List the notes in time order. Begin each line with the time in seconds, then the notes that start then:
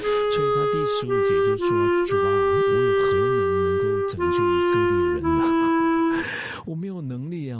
0.00 G#4
1.06 G4
1.58 F4
2.07 G4
4.17 F4
5.20 E4